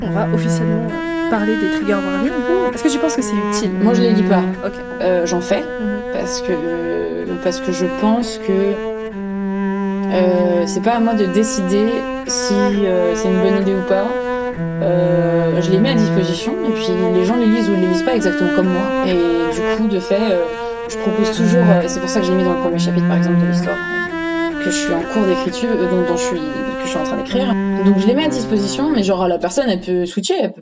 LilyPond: \new Staff \with { instrumentName = "cello" } { \time 4/4 \tempo 4 = 66 e4 e'8 dis'8 cis'8 b8 ais8 gis8 | fis4 b2. | c'4 a4 g2 | c'4. b8 a4 b4 |
e2 a4 e'4 | d'8 c'8 ais8 a16 ais4~ ais16 a8 f8 | c'4 f4 f'8 e'8 d'8 c'8 | b4 c'4 g4 c4 | }